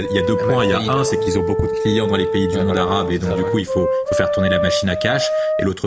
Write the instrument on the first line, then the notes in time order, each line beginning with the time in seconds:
horn
0.00 B4
0.83 A4
3.22 A#4
3.66 C5
4.05 D5
4.87 D#5